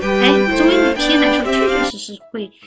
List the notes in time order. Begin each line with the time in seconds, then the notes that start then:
0.00 G3 G4 B4 G5
0.46 A3 E4 C5
0.70 F5
0.95 B3 D4 D5 G5
1.43 C4 G4 E5
1.67 D4 F5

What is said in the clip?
哎，作为女性来说，确确实实会